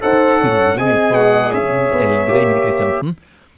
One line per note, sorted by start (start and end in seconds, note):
0.00 0.40 D#4
0.00 0.76 A4
0.00 0.40 C5
0.00 0.78 F#5
0.40 0.76 C#4
0.40 0.78 C#5
0.76 1.14 C4
0.76 2.27 G#4
0.76 1.53 D#5
0.76 1.14 G#5
1.14 1.52 G#3
1.14 1.52 F#5
1.53 1.91 C#4
1.53 3.02 C#5
1.53 3.02 E5
1.92 2.29 B3
2.27 3.02 A#3
2.27 3.02 G4